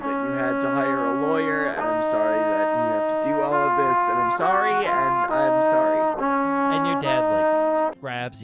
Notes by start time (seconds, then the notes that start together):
0.00 C#4
1.78 D#4
3.51 F4
4.40 F#4
4.85 F4
5.29 D#4
6.19 C#4
7.04 D#4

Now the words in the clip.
that you had to hire a lawyer, and I'm sorry that you have to do all of this, and I'm sorry, and I'm sorry. And your dad, like, grabs